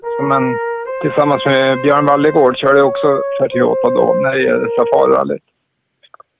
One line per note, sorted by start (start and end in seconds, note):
0.02 0.86 A#4
0.86 2.60 C5
2.60 3.47 C#5
3.49 4.36 C5
4.38 5.22 A#4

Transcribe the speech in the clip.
som en tillsammans med Björn Wallegård körde jag också för Toyota då när det gällde Safarirallyt.